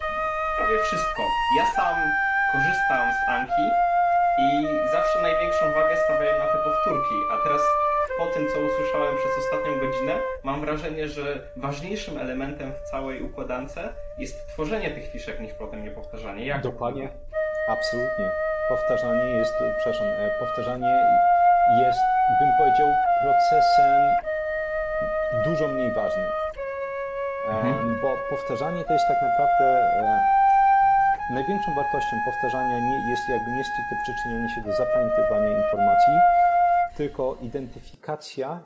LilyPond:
\new Staff \with { instrumentName = "flute" } { \time 4/4 \tempo 4 = 52 dis''4 ais''8 g''4. f''4 | dis''2 d''4 c''4~ | c''4 d''2.~ | d''2. dis''4~ |
dis''2 f''4 fis''4 | f''4 dis''2 cis''4~ | cis''4 f''4 g''4 gis''4~ | gis''2 dis''4 f''4 | }